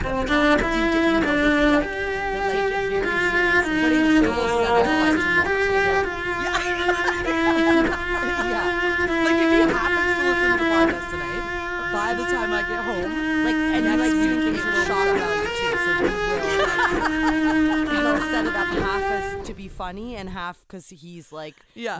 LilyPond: \new Staff \with { instrumentName = "cello" } { \time 4/4 \tempo 4 = 99 c'8 d'8 e'4 d'4 g'4~ | g'4 f'4 dis'4 ais4 | dis'8 f'8 g'4 f'2 | e'4 f'2 e'4 |
f'4. e'8 f'2~ | f'4. dis'2~ dis'8 | f'8 g'8 gis'8 ais'8 f'8 gis'8 g'8 f'8 | dis'4. d'8 dis'8 f'8 g'4 | }